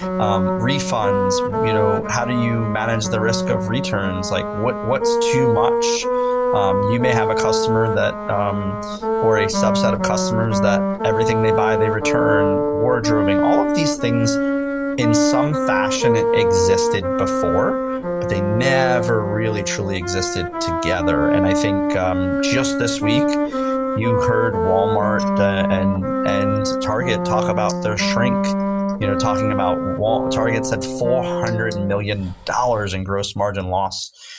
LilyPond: \new Staff \with { instrumentName = "bassoon" } { \time 4/4 \tempo 4 = 60 fis4 b8 a8 gis4 fis4 | gis4 ais4 b4 a4 | gis4 a8 g8 fis8 g8 a4 | d4 d'4 cis'4 d'8 c'8 |
ais4 c'4 f2 | f'8 e'8 d'4 cis'4 d'8 c'8 | b8 a8 g4 c'4 f4 | g4 c'4 c4 f4 | }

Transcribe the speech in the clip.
Um, refunds, you know, how do you manage the risk of returns? Like what what's too much? Um, you may have a customer that, um, or a subset of customers that everything they buy, they return, wardrobing, all of these things in some fashion it existed before, but they never really truly existed together. And I think um, just this week, you heard Walmart uh, and and Target talk about their shrink. You know, talking about Wal- Target said four hundred million dollars in gross margin loss